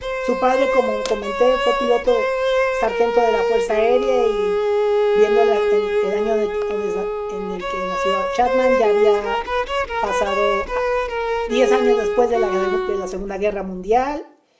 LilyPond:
\new Staff \with { instrumentName = "violin" } { \time 4/4 \tempo 4 = 146 c''2. cis''4~ | cis''4 c''2 ais'4~ | ais'4 gis'2.~ | gis'1~ |
gis'2~ gis'8 cis''4.~ | cis''8 c''4 gis'4 ais'8 b'8 cis''8 | ais'8 b'8 cis''4 b'4 ais'4 | gis'2 fis'2 | }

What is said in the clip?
su padre, como comenté, fue piloto de sargento de la Fuerza Aérea y viendo el año en el que nació Chapman, ya había pasado 10 años después de la, de la Segunda Guerra Mundial,